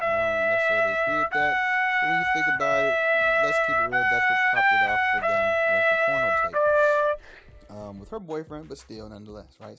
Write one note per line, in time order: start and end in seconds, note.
0.00 1.30 E5
1.31 2.59 F#5
2.59 3.90 E5
3.91 4.55 F#5
4.55 4.88 G5
4.88 5.20 F#5
5.21 6.52 E5
6.53 7.18 D5